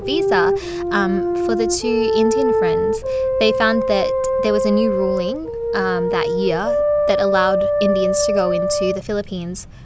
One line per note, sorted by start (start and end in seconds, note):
0.00 0.60 G4
0.61 1.80 F4
1.80 3.00 A4
3.02 5.42 C5
5.44 6.64 A#4
6.64 9.01 D5